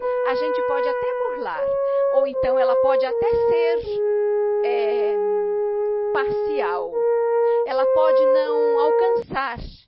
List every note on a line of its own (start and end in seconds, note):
0.00 1.51 B4
1.55 2.31 C#5
2.32 3.07 C5
3.07 3.84 A#4
3.84 6.91 G#4
6.91 7.68 A#4
7.69 8.45 C5
8.45 9.22 A#4